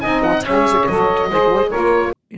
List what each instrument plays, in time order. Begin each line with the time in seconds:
0.00 double bass C4, saxophone D#4 D#5, oboe G#5
0.22 oboe F#5
0.44 double bass C#4, saxophone G#4 C#5, oboe E5
0.86 double bass F#3, saxophone A4, oboe D#5
1.29 double bass G#3, saxophone G#4 C5
1.68 saxophone F4 A#4, oboe C#5
1.76 double bass A#3